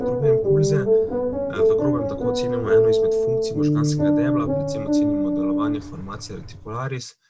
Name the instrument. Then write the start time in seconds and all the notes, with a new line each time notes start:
tuba
0.00 B3
0.21 A3
0.43 G3
0.84 A3
1.10 B3
1.32 C#4
1.56 A3
1.78 D4
1.97 C#4
2.20 B3
2.66 A3
3.54 D3
3.99 D4
4.46 C#4
4.86 D4